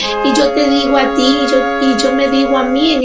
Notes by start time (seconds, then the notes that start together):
0.00 G#3 G#4 C5 G#5
0.43 C#4 C#5 F5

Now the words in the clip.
Y yo te digo a ti y yo, y yo me digo a mí en